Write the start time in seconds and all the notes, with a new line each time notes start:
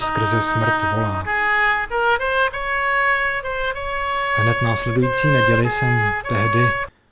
0.00 D#4
1.24 G#4
1.90 A#4
2.19 C5
2.52 C#5
3.43 C5
3.74 C#5
5.01 C5
5.63 G#4
6.24 C#5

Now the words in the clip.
skrze smrt volá. Hned následující neděli jsem tehdy